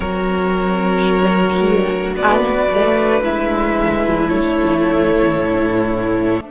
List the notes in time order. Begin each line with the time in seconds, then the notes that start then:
0.00 F#3 F#4 A#4 C#5
2.14 B3 B4 D5
2.69 A3
3.21 G#3 E4 E5
4.28 A3 A4 C#5
5.35 A2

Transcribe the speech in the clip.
Sprengt hier alles weg, was dir nicht länger mehr dient.